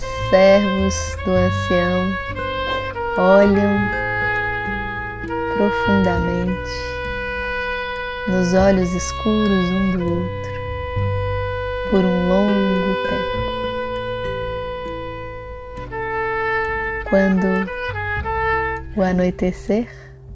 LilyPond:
\new Staff \with { instrumentName = "oboe" } { \time 4/4 \tempo 4 = 102 c''2 cis''2 | c''4 ais'4 gis'2~ | gis'4 ais'2 b'4~ | b'2. cis''4~ |
cis''4 b'2.~ | b'1~ | b'2. a'4~ | a'4 gis'8 a'8 b'8 gis'8 a'4 | }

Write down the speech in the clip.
servos do ancião olham profundamente nos olhos escuros um do outro por um longo tempo. Quando o anoitecer,